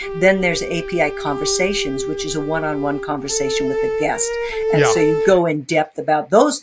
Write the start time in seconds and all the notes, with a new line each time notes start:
0.01 G4
3.29 A4
4.11 A#4
4.51 A4